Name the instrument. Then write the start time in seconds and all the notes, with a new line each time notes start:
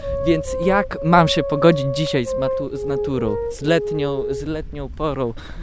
horn
0.00 C#5
0.44 C5
0.89 C#5
2.23 C5
2.69 G#4
3.12 A#4
3.59 G#4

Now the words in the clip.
Więc jak mam się pogodzić dzisiaj z, matu, z naturą, z letnią, z letnią porą,